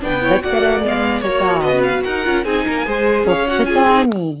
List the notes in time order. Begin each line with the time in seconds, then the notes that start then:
0.00 B3 D4 B4 G5
0.21 E4 C#5
0.40 A#3 F#4 D5 F#5
0.83 G#3 B3 F5
1.20 A#3 F#4 C#5
1.60 B3 B4 D#5
1.82 F5
2.03 D#4 A#4 F#5
2.24 C#4 F4
2.44 C4 D#4 G#4 G#5
2.66 A#3 A#4
2.85 G#3 G#4 C5
3.23 C#4 C#5 F5
3.47 F#4 F#5
3.65 F4 G#4 G#5
3.87 C4 D#4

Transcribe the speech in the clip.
ve kterém je střetání. To střetání